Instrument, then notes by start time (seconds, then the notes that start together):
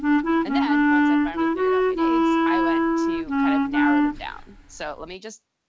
clarinet
0.00 D4
0.23 E4
0.45 C#4
0.65 D4
1.34 E4
1.54 F#4
1.94 E4
3.26 C#4
3.69 D4